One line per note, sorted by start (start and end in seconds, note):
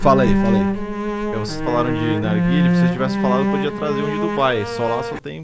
0.01 0.74 G3
0.74 1.48 G#3
1.48 2.22 D#3
2.23 2.96 F3
2.96 3.68 G3
3.68 4.40 G#3
4.40 5.14 A#3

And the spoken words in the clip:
Fala aí, fala aí. É, vocês falaram de narguile, se vocês tivessem falado, eu podia trazer um de Dubai. Só lá só tem.